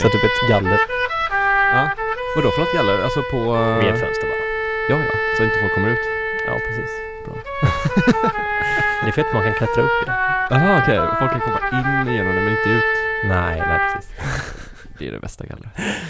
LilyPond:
\new Staff \with { instrumentName = "oboe" } { \time 4/4 \tempo 4 = 137 b'4. a'8 b'8 e''8 g'4~ | g'8 a'8 b'2. | a'1~ | a'1~ |
a'4 cis''4 b'8 a'8 gis'4~ | gis'4 a'4 ais'4 fis'4 | g'4 e'4 a'8 g'16 fis'16 g'8 a'8~ | a'2. g'4 | }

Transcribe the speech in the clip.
Satt upp ett galler Ja. Vadå för något galler? Alltså på... vid ett fönster bara. Ja, ja. Så inte folk kommer ut. Ja, precis. Bra. det är fett man kan klättra upp i det. Jaha, okej. Folk kan komma in genom det men inte ut. Nej, nej precis. Det är det bästa gallret.